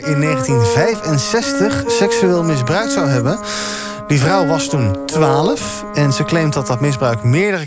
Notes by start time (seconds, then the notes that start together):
0.01 C#4
0.24 C4
0.47 A#3
0.90 G#3
1.40 C#4
1.84 A#3
2.33 G#3
2.78 C#4
3.24 G#3
4.19 C#4
4.66 C#3
5.10 D#3
5.59 G#3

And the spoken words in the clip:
in 1965 seksueel misbruikt zou hebben. Die vrouw was toen 12 en ze claimt dat dat misbruik meerdere